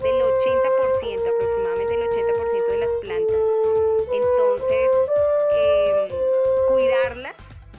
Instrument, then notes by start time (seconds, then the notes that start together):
horn
0.00 C5
1.03 A#4
3.06 A4
4.07 B4
4.59 C5
5.08 D5
6.10 C5